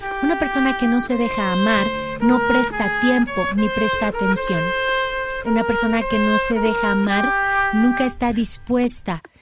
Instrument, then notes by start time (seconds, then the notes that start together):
oboe
0.00 G4
1.10 C5
2.20 A#4
2.71 G#4
3.26 C#5
3.57 C5
4.13 A#4
4.35 C5
5.44 A#4
6.00 C5
6.54 A#4
7.08 G4